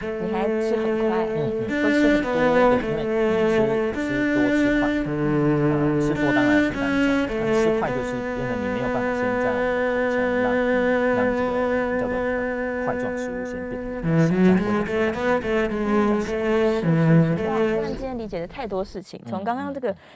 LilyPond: \new Staff \with { instrumentName = "cello" } { \time 4/4 \tempo 4 = 107 a2. d'4 | b4 a2 d'4~ | d'4 d2 d'4 | cis'4 a4 b2~ |
b1~ | b1~ | b4 e8 fis8 gis8 a8 b8 a8 | gis4 a4 e4 a4 | }